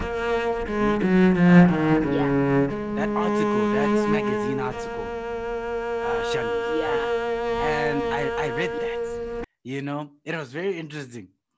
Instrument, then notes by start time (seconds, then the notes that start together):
cello
0.00 A#3
0.66 G#3
1.02 F#3
1.35 F3
1.69 D#3
2.03 C#3
2.69 G#3
4.71 A#3